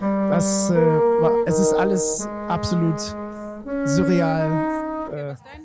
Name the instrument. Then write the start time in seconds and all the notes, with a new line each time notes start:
bassoon
0.00 G3
0.74 A#3
1.45 D#3
2.18 G#3
3.64 C#4
4.36 D#4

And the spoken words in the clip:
Das äh, war, es ist alles absolut surreal. Äh,